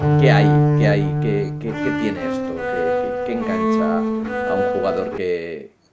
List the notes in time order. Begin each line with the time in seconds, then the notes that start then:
0.00 D3
1.73 D4
2.15 C4
2.57 B3
3.41 A3
4.27 B3